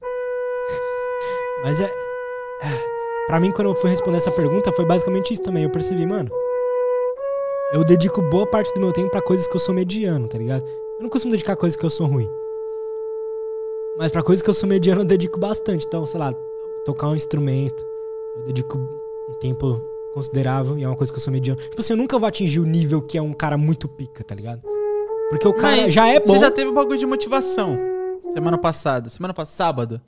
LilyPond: \new Staff \with { instrumentName = "horn" } { \time 4/4 \tempo 4 = 67 b'2. ais'4 | b'2 fis'4 b'4 | cis''4 b'2 a'4~ | a'1~ |
a'1~ | a'1~ | a'2.~ a'8 gis'8 | a'4 gis'4. fis'4 f'8 | }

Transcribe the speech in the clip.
Mas é. é, Pra mim, quando eu fui responder essa pergunta, foi basicamente isso também. Eu percebi, mano. Eu dedico boa parte do meu tempo pra coisas que eu sou mediano, tá ligado? Eu não costumo dedicar coisas que eu sou ruim. Mas pra coisas que eu sou mediano, eu dedico bastante. Então, sei lá, tocar um instrumento. Eu dedico um tempo considerável e é uma coisa que eu sou mediano. Tipo assim, eu nunca vou atingir o nível que é um cara muito pica, tá ligado? Porque o cara Mas já é bom. Você já teve um bagulho de motivação semana passada, semana passada, sábado.